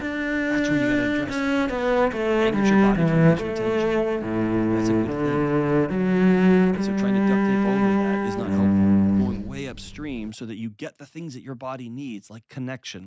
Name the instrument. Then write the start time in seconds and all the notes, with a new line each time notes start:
cello
0.00 D4
1.29 C#4
1.69 B3
2.12 A3
2.53 G3
2.95 E3
3.37 A3
4.22 A2
5.07 D3
5.89 F#3
6.76 G3
8.46 G2